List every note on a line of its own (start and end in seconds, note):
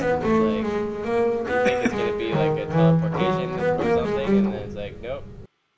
0.00 0.21 B3
0.23 0.63 A3
0.63 1.04 G#3
1.04 1.46 A#3
1.48 1.90 B3
1.91 2.33 G#3
2.33 2.71 D#3
2.71 3.13 E3
3.17 3.58 F#3
3.58 3.79 B3
3.82 4.03 A#3
4.03 4.24 G#3
4.24 4.46 G3